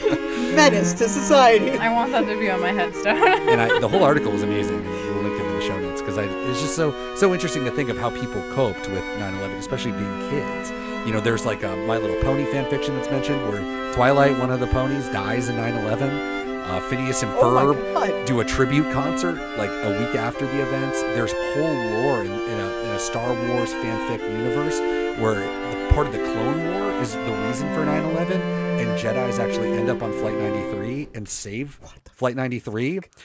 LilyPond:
<<
  \new Staff \with { instrumentName = "violin" } { \time 4/4 \tempo 4 = 62 cis''4 dis''4 b'4 ais'4 | gis'4 b'4 cis''4 dis''4 | fis''2 e''2 | c''4 d''4 e''4 g''4~ |
g''8 f''8 e''4 d''4 e''4 | f''4 g''4 a''4 g''4~ | g''4 f''2 e''4 | f''8 e''8 d''2 c''4 | }
  \new Staff \with { instrumentName = "violin" } { \time 4/4 gis'4 ais'4. gis'8 g'4 | dis'4 gis'4. fis'4.~ | fis'4 b'2. | a'4. g'2~ g'8~ |
g'1 | d''4 c''2 d''4 | c''8 ais'8 a'4 g'2 | c''2 b'4 g'4 | }
  \new Staff \with { instrumentName = "viola" } { \time 4/4 e'4 dis'2. | b4 dis'4 cis'4 b4~ | b4 d'4 b2 | e'4 d'4 c'4 d'8 c'8 |
d'4 c'4 g4 c'4 | gis'4 g'4 f'2 | e'4 f'4 d'4 e'8 d'8 | c'4 a'4 g'8 f'8 e'4 | }
  \new Staff \with { instrumentName = "cello" } { \time 4/4 cis'8 f8 g8 dis8 gis4 dis4 | gis,4 gis4 ais4 b4~ | b2 g4 gis4 | a4 b4 c'4 b4~ |
b4 c'4 b4 c'4 | d'4 e'4 f'4 ais4 | c'4 d'4 b4 c'8 b8 | a8 g8 f4 g4 c4 | }
>>